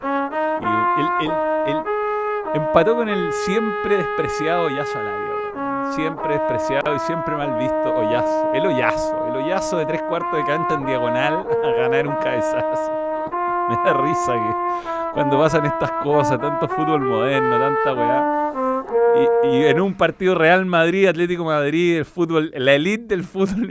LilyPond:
\new Staff \with { instrumentName = "trombone" } { \time 4/4 \tempo 4 = 97 cis'8 dis'8 f'4 dis'4 gis'4 | dis'4 gis'2.~ | gis'4 cis'4 dis'4 e'4 | dis'1~ |
dis'8 f'4 dis'4 ais4 dis'8~ | dis'4. f'2~ f'8 | e'8 d'8 e'4 d'8 e'8 fis'8 g'8 | a'4 d'4 c'8 ais4. | }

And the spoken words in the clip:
Y él, él, él empató con el siempre despreciado Ollazo Alaria, weón. ¿ah? Siempre despreciado y siempre mal visto Ollazo. El Ollazo, el Ollazo de tres cuartos de cancha en diagonal a ganar un cabezazo. Me da risa que cuando pasan estas cosas, tanto fútbol moderno, tanta weá. Y, y en un partido Real Madrid, Atlético Madrid, el fútbol, la elite del fútbol